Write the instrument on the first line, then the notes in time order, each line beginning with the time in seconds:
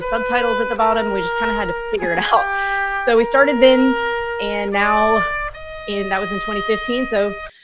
oboe
0.00 B4
0.79 A#4
1.98 G#4
2.34 G4
3.16 A#4
4.71 D5
5.53 D#5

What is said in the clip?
subtitles at the bottom. We just kind of had to figure it out. So we started then, and now, in that was in 2015. So